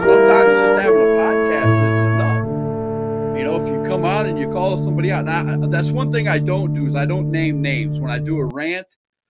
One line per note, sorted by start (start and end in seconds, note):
0.00 0.82 G3
0.00 0.82 A#3
0.00 0.41 E4
0.00 0.81 A#4
0.44 0.84 D4
0.82 1.62 A3
0.82 8.51 A3
0.82 2.43 E4
0.82 2.45 C#5
1.62 2.43 A2
2.43 8.51 D3
2.43 8.51 F#4
2.43 8.51 D5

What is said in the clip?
Sometimes just having a podcast isn't enough. You know, if you come on and you call somebody out, now uh, that's one thing I don't do is I don't name names when I do a rant.